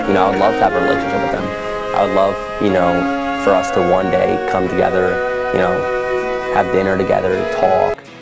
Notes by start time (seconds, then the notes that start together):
0.00 A#3 C#4 A#4 F#5
0.37 C4 D#4
0.67 C#4 F4 G#4 F5
1.01 G4 A#4
1.35 G#3 G#4 C5 D#5
2.65 C#4 C#5 F5
3.67 B3
3.99 A#3 F#4 F#5
4.62 B3 B4 D#5
7.29 A#3 G#4 E5
7.63 G#3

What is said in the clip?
You know, I would love to have a relationship with them. I would love, you know, for us to one day come together, you know, have dinner together, talk,